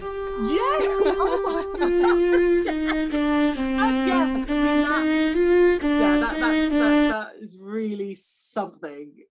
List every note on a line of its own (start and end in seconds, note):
0.00 1.77 G4
1.77 2.65 F4
2.65 3.10 D#4
3.11 3.55 D4
3.55 4.45 C4
4.48 4.89 D4
4.89 5.34 D#4
5.34 5.78 F4
5.81 6.26 D4
6.31 6.70 D#4
6.70 7.12 D4